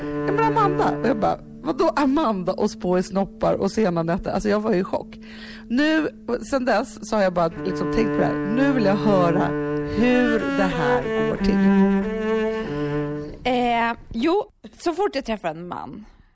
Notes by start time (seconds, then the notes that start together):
0.00 D3
1.26 A3
7.56 D3
10.09 D4
10.40 C#4
10.71 B3
11.03 A3
11.39 G3
12.02 A3
12.65 D3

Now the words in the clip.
Ja men Amanda. Och jag bara, vadå Amanda och spå i snoppar och sena nätter? Alltså jag var ju i chock. Nu, sen dess så har jag bara liksom tänkt på det här. Nu vill jag höra hur det här går till. Eh, jo, så fort jag träffar en man,